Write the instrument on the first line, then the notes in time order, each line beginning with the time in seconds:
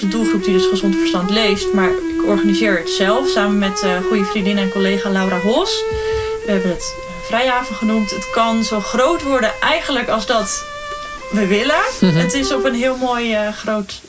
viola
0.02 D#4
0.21 E4
0.39 F#4
0.80 E4
1.22 G#4
1.60 F#4
2.00 E4
2.79 F#4
3.61 G#4
3.99 F#4
4.18 G#4
4.40 A#4
5.17 B4
5.63 A4
6.42 A#4
6.80 C5
10.38 D5
11.20 C5
12.00 B4
12.40 G4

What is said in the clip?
De doelgroep die dus gezond verstand leest. Maar ik organiseer het zelf samen met eh goede vriendin en collega Laura Hos. We hebben het eh, Vrijhaven genoemd. Het kan zo groot worden eigenlijk als dat we willen. Het is op een heel mooi eh, groot